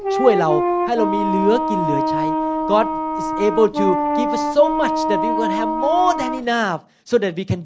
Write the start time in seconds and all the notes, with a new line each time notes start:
0.00 G4
0.43 F4
0.91 D#4
3.70 D4
4.55 D#4